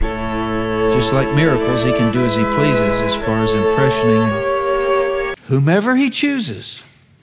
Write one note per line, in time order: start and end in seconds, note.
0.01 1.08 A2
0.01 3.73 E4
0.01 2.14 A4
0.01 1.60 C#5
1.08 2.15 A3
1.60 2.13 D5
2.14 3.23 G#3
2.14 3.20 B4
2.14 3.21 E5
3.20 4.30 A3
3.20 4.27 A4
3.20 5.34 C#5
3.73 4.26 A4
4.28 5.34 A#3
4.28 5.34 G4
4.28 5.34 C#5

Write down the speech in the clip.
Just like miracles, he can do as he pleases as far as impressioning whomever he chooses.